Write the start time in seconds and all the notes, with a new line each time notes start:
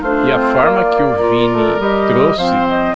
0.00 A3 D4 F4 C5
0.30 C4
0.60 A#3 D5
1.18 F4 A#4
1.53 A3
1.79 G3 G4 D#5
2.36 F3 C4 C5 F5
2.68 D#5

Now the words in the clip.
e a forma que o Vini trouxe